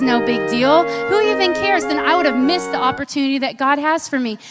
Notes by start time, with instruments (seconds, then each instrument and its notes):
0.00 tuba D#3, trombone A#3, horn G4, trumpet D#5
0.62 tuba A#3, trombone C#4, horn A#4, trumpet F5
1.22 tuba C4, trombone D#4, trumpet D#5
1.51 horn G#4
1.80 tuba C#4, trombone C#4, trumpet F5
2.37 tuba F#3, horn A#4, trumpet F#5